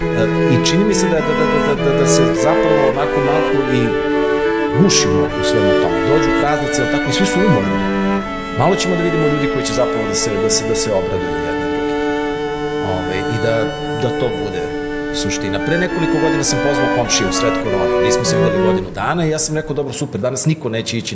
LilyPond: <<
  \new Staff \with { instrumentName = "violin" } { \time 4/4 \tempo 4 = 102 b'2 e''4 d''4 | c''4 b'4 a'2~ | a'4 d''4 e''4 fis''4~ | fis''4 e''2.~ |
e''2. fis''4~ | fis''1~ | fis''2~ fis''8 g''8 a''4 | g''4 fis''8 e''8 d''4 cis''4 | }
  \new Staff \with { instrumentName = "violin" } { \time 4/4 gis'4. a'8 b'4 gis'4 | a'4 g'2 fis'8 e'8 | fis'4 a'2. | b'2 a'2~ |
a'1~ | a'1~ | a'1 | b'4 cis''4 b'4. ais'8 | }
  \new Staff \with { instrumentName = "viola" } { \time 4/4 e'2 b4 e'4~ | e'4 d'2.~ | d'4 fis'4 e'4 d'4~ | d'2 cis'2~ |
cis'2. d'4~ | d'1~ | d'2. e'4 | d'4 cis'4 fis'4 g'8 fis'8 | }
  \new Staff \with { instrumentName = "cello" } { \time 4/4 e4. fis8 gis4 e4 | a4 b8 c'8 d'2 | d4 d'4 cis'4 d'4 | b4 g4 a2~ |
a2. d'4~ | d'4 d2.~ | d4 d'2 cis'4 | b4 ais4 b4 e8 fis8 | }
>>